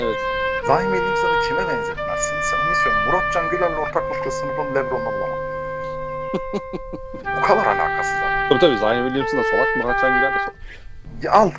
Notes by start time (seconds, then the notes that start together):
0.00 C5
0.62 A#4
1.96 D5
3.94 C5
7.23 G4
9.19 A4
9.87 G4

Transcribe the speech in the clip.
Hani- evet. Zayn Williamson'ı kime benzetmezsin? Samimi söylüyorum. Murat Can Güler'le ortak noktasını bulan Lebron'la bulamam. o kadar alakasız adam. Tabii tabii Zion Williamson da solak. Murat Can Güler de solak. Ya al